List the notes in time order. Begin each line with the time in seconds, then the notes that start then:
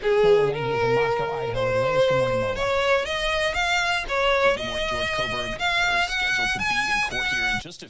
0.02 G#4
0.53 A#4
1.54 C5
2.55 C#5
3.05 D#5
3.53 F5
4.08 C#5
4.56 D#5
5.58 F5
6.08 F#5
6.58 G#5
7.10 F#5